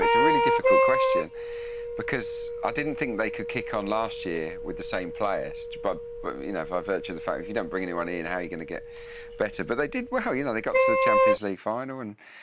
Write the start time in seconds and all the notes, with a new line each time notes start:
0.00 A#4
0.63 C5
1.25 A#4
10.73 C5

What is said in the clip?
It's a really difficult question because I didn't think they could kick on last year with the same players. But, but you know, by virtue of the fact if you don't bring anyone in, how are you going to get better? But they did well. You know, they got to the Champions League final, and